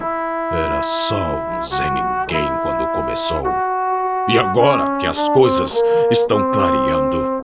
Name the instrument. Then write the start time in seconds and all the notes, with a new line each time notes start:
trombone
0.00 E4
1.71 F#4
2.30 E4
3.44 F#4
4.58 C#4
5.14 D4
5.41 C4
5.72 A#3
6.29 C4